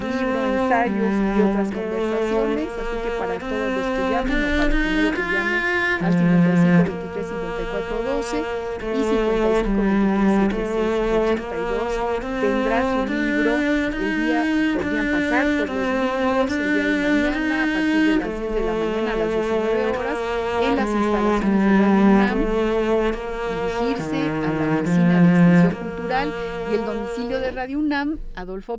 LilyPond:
\new Staff \with { instrumentName = "cello" } { \time 4/4 \tempo 4 = 70 c'4 g4 a4 ais4 | c'4 d'8 dis'8 f'4 f4 | ais2~ ais16 a4 g8.~ | g16 a4 ais4 c'4 d'8.~ |
d'16 dis'4 d'4 c'4 d'8.~ | d'16 dis'4 a2 ais8.~ | ais16 gis8. g4 a4 ais4 | dis4 f4 ais2 | }